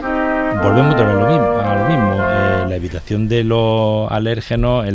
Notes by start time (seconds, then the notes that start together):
0.00 C4 D#4 G4 D#5
0.54 A3 C4 F4
0.69 F5
0.82 D#5
1.08 A#3 D5
1.63 E3 G4 C5
2.16 F3 A3 F4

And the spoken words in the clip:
Volvemos otra vez lo mismo, a lo mismo, eh, la evitación de los alérgenos es